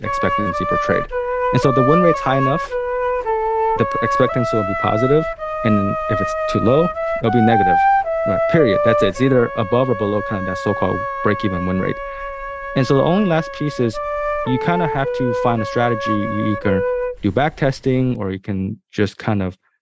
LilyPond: \new Staff \with { instrumentName = "flute" } { \time 4/4 \tempo 4 = 112 cis''4 d''4 b'4 d''4 | cis''4 b'4 a'4 cis''4 | e''2 dis''2~ | dis''4 e''8 fis''8 g''4 e''4 |
d''4 cis''2.~ | cis''1~ | cis''2 d''4 a'4 | b'4 cis''2 b'4 | }